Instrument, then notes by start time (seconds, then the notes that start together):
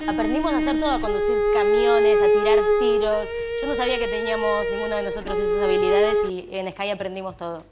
viola
0.00 D#4
1.03 G#4
3.11 A#4
5.27 G#4